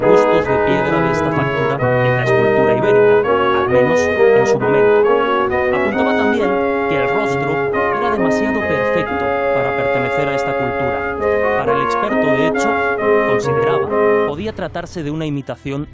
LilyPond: <<
  \new Staff \with { instrumentName = "trumpet" } { \time 4/4 \tempo 4 = 134 gis'4 b'2 cis''4 | dis''2~ dis''16 b'4 cis''8.~ | cis''16 dis''2 b'4 cis''8.~ | cis''16 dis''8 e''8 fis''4 f''4.~ f''16~ |
f''4~ f''16 dis''8 cis''8 dis''4.~ dis''16~ | dis''16 f''2.~ f''8.~ | f''4 dis''4 cis''4 dis''4 | f''4 dis''4 cis''4 dis''4 | }
  \new Staff \with { instrumentName = "horn" } { \time 4/4 dis'4 gis'2~ gis'8 ais'8 | b'4 ais'4~ ais'16 gis'4 fis'8.~ | fis'8. gis'8 ais'4 gis'4. fis'16~ | fis'4~ fis'16 gis'2~ gis'8.~ |
gis'2.~ gis'16 c''8.~ | c''16 cis''2.~ cis''8.~ | cis''4 c''4 ais'4 gis'4~ | gis'2 ais'8 g'8 gis'4 | }
  \new Staff \with { instrumentName = "trombone" } { \time 4/4 b4 dis'4 e'2 | fis'4 dis'2~ dis'16 cis'8.~ | cis'16 b4 ais4 dis'4 cis'8.~ | cis'16 b8 cis'8 dis'4 cis'4.~ cis'16~ |
cis'4~ cis'16 f'4 dis'4 gis'8.~ | gis'1~ | gis'4. fis'8 f'4 dis'4 | cis'4 c'4 ais4 c'4 | }
  \new Staff \with { instrumentName = "tuba" } { \time 4/4 gis4. fis8 e8 dis8 cis4 | b,4 g4~ g16 gis4 ais8.~ | ais16 b4 g4 gis4 ais8.~ | ais16 b4 c'4 cis'4.~ cis'16~ |
cis'16 cis4 cis'4 c'4 gis8.~ | gis16 cis'2.~ cis'8.~ | cis'4 gis4 ais4 c'4 | cis'4 gis4 cis4 gis4 | }
>>